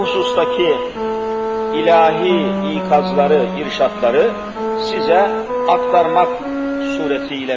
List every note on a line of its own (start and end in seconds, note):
0.00 0.88 B3
0.94 2.27 A3
2.27 2.73 G3
2.73 3.61 F#3
3.61 4.52 G#3
4.54 5.45 A3
5.45 6.36 B3
6.39 7.29 C#4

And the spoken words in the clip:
husustaki ilahi ikazları, irşatları size aktarmak suretiyle